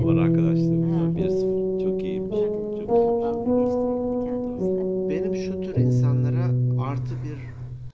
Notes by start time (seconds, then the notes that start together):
0.00 E3
1.17 F#3
2.30 G#3
2.87 A#3
3.45 B3
4.58 F#3
5.75 B2